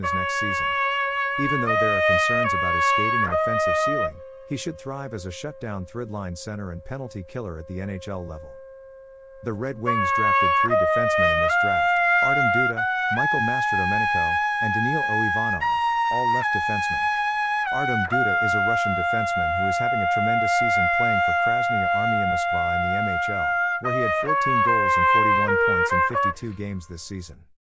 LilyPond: \new Staff \with { instrumentName = "trumpet" } { \time 4/4 \tempo 4 = 73 cis''2 dis''4 cis''4 | dis''4 c''2.~ | c''1 | cis''4 dis''4 f''4. fis''8 |
gis''2. ais''4 | gis''4. fis''8 f''2~ | f''1~ | f''4 dis''8 cis''8 c''4 ais'8 c''16 cis''16 | }